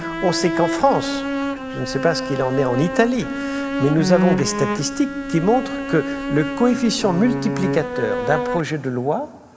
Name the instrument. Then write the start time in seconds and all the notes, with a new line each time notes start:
cello
0.00 E4
0.80 C#4
1.57 C4
3.21 C#4
3.97 F#3
4.40 G#3
4.78 C#4
7.01 C#3
7.80 B3